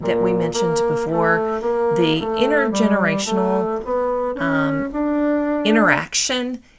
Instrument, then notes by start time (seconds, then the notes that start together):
bassoon
0.01 A#2
0.53 A#3
1.12 A3
1.61 A#3
2.20 A3
2.70 G3
3.25 A3
3.85 B3
4.34 C#4
4.92 D4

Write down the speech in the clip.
that we mentioned before, the intergenerational um, interaction